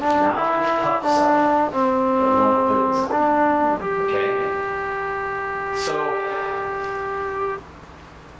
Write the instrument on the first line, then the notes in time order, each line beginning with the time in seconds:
trombone
0.00 D4
0.35 E4
1.02 D4
1.71 C4
3.11 D4
3.80 G4